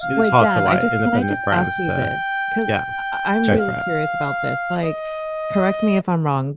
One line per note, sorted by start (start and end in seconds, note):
0.00 1.20 F5
1.20 3.57 G5
3.57 4.77 F5
4.81 6.01 D#5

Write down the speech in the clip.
It Wait, is Dan, for like I just, independent can I just brands ask you to. this? Because yeah, I'm really curious about this. Like, correct me if I'm wrong.